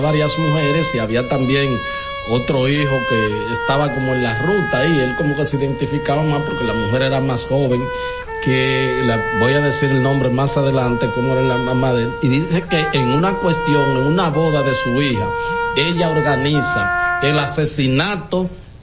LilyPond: \new Staff \with { instrumentName = "oboe" } { \time 4/4 \tempo 4 = 109 c''2 cis''2~ | cis''4 c''4 ais'4 gis'4~ | gis'2 ais'2~ | ais'2 b'4 a'4~ |
a'2. ais'4~ | ais'2. g'8 a'8 | ais'2 c''4. ais'8~ | ais'4 a'4 f'2 | }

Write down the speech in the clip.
varias mujeres y había también otro hijo que estaba como en la ruta y él como que se identificaba más porque la mujer era más joven que la, voy a decir el nombre más adelante, cómo era la mamá de él, y dice que en una cuestión, en una boda de su hija, ella organiza el asesinato